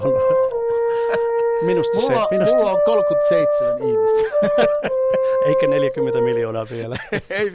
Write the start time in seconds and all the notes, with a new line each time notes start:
0.00 C5
0.50 A#4
2.18 D#5
2.71 D5
3.80 A4
4.31 D5
4.87 C5
5.96 A#4